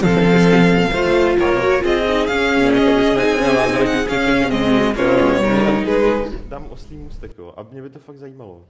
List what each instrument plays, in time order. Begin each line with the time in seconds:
0.00 cello F3, viola C4, violin A4 F5
0.91 cello A3, viola F4, violin C5
1.38 cello A#3, violin A#4 C#5
1.61 viola F#4
1.79 cello C4, viola F4, violin G#4 D#5
2.08 viola D#4
2.26 cello C#4, viola C#4, violin F5
2.74 violin D#5
3.17 cello C4, viola D#4, violin G#5
3.38 viola C#4
3.60 viola D#4
3.85 violin F#5
4.07 viola C#4, cello C#4, violin F5
4.49 cello G#3, viola C4, violin D#5
4.71 violin F#4
4.94 cello A#3, viola C#4, violin F4 C#5
5.20 cello G#3
5.37 cello G3, viola D#4, violin A#4
5.84 cello G#3, violin G#4 B4